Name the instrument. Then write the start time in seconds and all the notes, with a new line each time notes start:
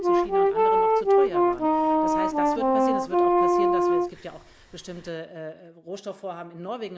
saxophone
0.00 F4
0.27 G4
0.52 A4
1.02 G4
1.29 F4
1.57 D#4
2.31 D4
2.56 C4
3.08 F4